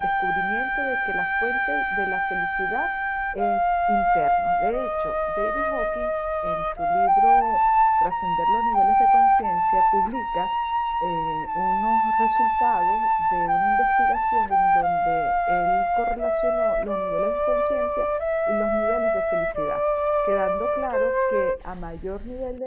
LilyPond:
\new Staff \with { instrumentName = "flute" } { \time 4/4 \tempo 4 = 89 g''1~ | g''4 f''2 dis''4~ | dis''2 f''8 g''8 a''4 | ais''4 g''4 a''4 ais''4~ |
ais''4 a''2. | g''4 a''8 g''8 f''2 | e''4 d''2 e''4~ | e''4 d''2 c''4 | }